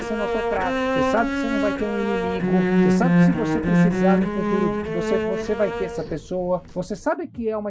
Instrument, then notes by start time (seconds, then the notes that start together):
cello
0.00 A#3
0.61 C4
1.18 C#4
1.79 A#3
2.41 F#3
3.02 F3
3.33 D#3
3.64 F3
3.91 F#3
4.24 G#3
4.84 A3
5.44 A#3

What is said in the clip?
sendo autocrático, você sabe que você não vai ter um inimigo, você sabe que se você precisar no futuro, você, você vai ter essa pessoa, você sabe que é uma